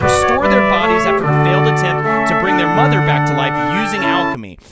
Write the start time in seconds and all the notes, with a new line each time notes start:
0.00 B3 F#4 B4 D5
0.20 C#5
0.39 G3 B4 D5 E5
0.79 A3 A4 C#5
1.02 G4
1.21 D3 F#4 A4 D5
2.02 A3 C#4 E5
2.42 D4 F#5
2.74 D3
3.54 D4
3.76 G5
3.95 C#4 E4 A5